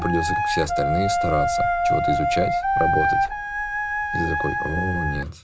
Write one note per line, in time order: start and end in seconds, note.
0.00 0.65 G#5
0.68 2.61 F5
2.61 3.26 G5
3.29 5.23 G#5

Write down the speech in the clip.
придется, как все остальные, стараться, чего-то изучать, работать. И ты такой, о, нет,